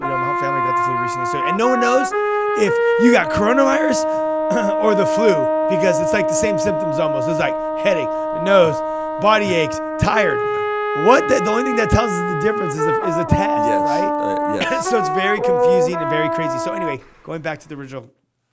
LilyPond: \new Staff \with { instrumentName = "trombone" } { \time 4/4 \tempo 4 = 113 f'2. fis'4 | gis'4 ais'4 dis'2~ | dis'1~ | dis'1~ |
dis'2. gis'4~ | gis'1 | a'8 e'8 d'2~ d'8 e'8 | fis'4 b4 e'2 | }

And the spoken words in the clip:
You know, my whole family got the flu recently. So, and no one knows if you got coronavirus or the flu because it's like the same symptoms almost. It's like headache, nose, body aches, tired. What the, the only thing that tells us the difference is a, is a test, Yes, right? uh, yes. so it's very confusing and very crazy. So anyway, going back to the original